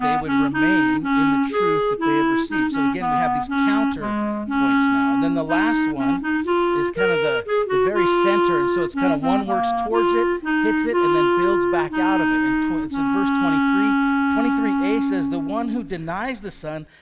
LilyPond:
\new Staff \with { instrumentName = "clarinet" } { \time 4/4 \tempo 4 = 121 b8 cis'8 dis'4 cis'4 gis'4 | e'4 dis'8 cis'8 b4 cis'4 | gis4 cis'2 dis'4 | cis'8 dis'8 f'4 ais'4 gis'8 fis'8 |
f'2 cis'8 c'8 ais4 | f'4 dis'4 f'2 | dis'2 cis'2~ | cis'1 | }